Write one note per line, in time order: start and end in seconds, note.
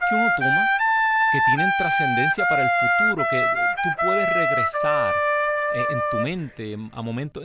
0.00 0.39 F5
0.40 0.79 G5
0.79 1.57 A5
1.57 2.36 G5
2.37 3.16 F5
3.17 3.55 E5
3.55 3.75 F5
3.76 3.96 G5
3.97 4.73 E5
4.73 6.31 D5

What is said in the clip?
que uno toma, que tienen trascendencia para el futuro, que eh, tú puedes regresar eh, en tu mente a momentos